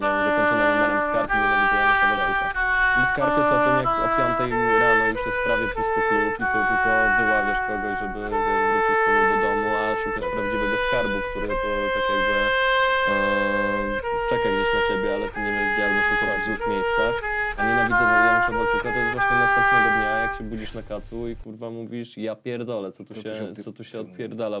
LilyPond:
\new Staff \with { instrumentName = "oboe" } { \time 4/4 \tempo 4 = 94 d'2 g'2 | fis'4 d'4 e'4 a'4 | b'4 a'4 fis'2~ | fis'4 a'2. |
b'2 c''2~ | c''2 ais'2 | gis'2 ais'4 gis'8 g'8 | f'4 ais'8 gis'8 g'2 | }